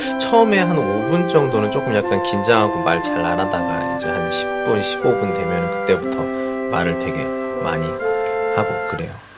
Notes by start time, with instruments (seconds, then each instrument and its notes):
0.00 tuba C4, trombone E4, horn C5, trumpet G5
0.51 tuba D4, trombone F4
1.00 tuba E4, trombone G4
1.51 tuba C4, trombone E4
2.01 trombone F4, tuba F4, trumpet A5
2.52 tuba E4
3.01 tuba D4, horn D5
3.52 tuba C4
4.01 tuba B3, trombone G4, trumpet G5
4.98 tuba G3, horn B4, trumpet F5
6.01 tuba C4, horn C5, trumpet E5
7.53 tuba B3
7.98 tuba A3, trombone A4, trumpet F5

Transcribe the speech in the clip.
처음에 한 5분 정도는 조금 약간 긴장하고 말 잘 안 하다가 이제 한 10분, 15분 되면은 그때부터 말을 되게 많이 하고 그래요.